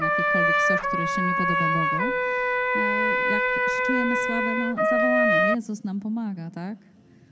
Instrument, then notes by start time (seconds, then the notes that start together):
trumpet
0.00 D5
0.82 C#5
1.98 B4
4.77 D#5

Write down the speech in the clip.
jakikolwiek coś, który się nie podoba Bogu, jak się czujemy słabe, no zawołamy. Jezus nam pomaga, tak?